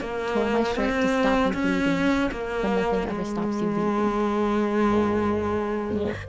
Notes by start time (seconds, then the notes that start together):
0.00 A#3
0.76 C4
1.53 C#4
2.31 A#3
3.07 G#3